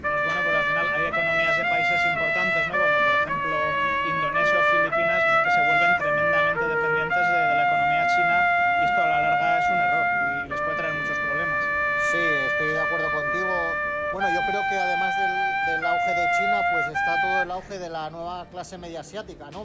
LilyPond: \new Staff \with { instrumentName = "trumpet" } { \time 4/4 \tempo 4 = 110 d''2 e''4 f''4 | e''4 d''4 cis''2 | d''4 e''4 f''4 d''4 | ais'4 f''2.~ |
f''2.~ f''16 d''8.~ | d''1~ | d''2 g''2~ | g''4 f''2 g''4 | }